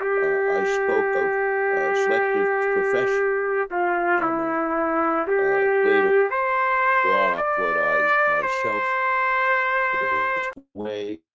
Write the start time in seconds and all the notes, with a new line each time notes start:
0.00 G4
3.70 F4
4.22 E4
5.27 G4
6.30 C5
7.37 D5
8.42 C5